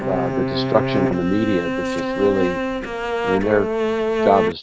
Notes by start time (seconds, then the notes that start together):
0.00 C3
1.13 C4
2.85 A#3
3.42 A3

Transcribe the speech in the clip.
uh, the destruction on the media, which is really, I mean, their job is